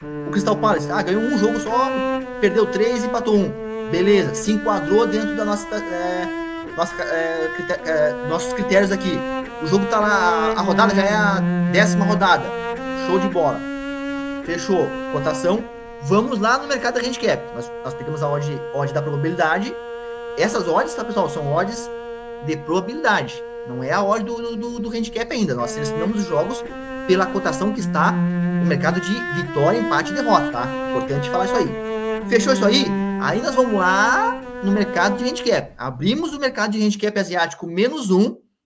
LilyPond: \new Staff \with { instrumentName = "cello" } { \time 4/4 \tempo 4 = 54 d4 d'8 c'8 b4 a4 | d'4 e'4 f'4 b4 | c'8 ais8 a8 g8 f4 ais8 c'8 | cis'4 c'4 ais2~ |
ais1~ | ais2. a8 ais8 | c'4 f4 f'8 e'8 d'8 c'8 | b8 a8 g4 c'4 b4 | }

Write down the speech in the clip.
O Crystal Palace, ah, ganhou um jogo só, perdeu três e empatou um. Beleza, se enquadrou dentro da nossa, é, nossa é, é, nossos critérios aqui. O jogo tá lá, a rodada já é a décima rodada. Show de bola. Fechou. Cotação. Vamos lá no mercado da handicap. Nós, nós pegamos a odd, odd da probabilidade. Essas odds, tá, pessoal, são odds de probabilidade. Não é a odd do, do, do handicap ainda. Nós selecionamos os jogos pela cotação que está o mercado de vitória, empate e derrota, tá? Importante falar isso aí. Fechou isso aí? Aí nós vamos lá no mercado de handicap. Abrimos o mercado de handicap asiático menos um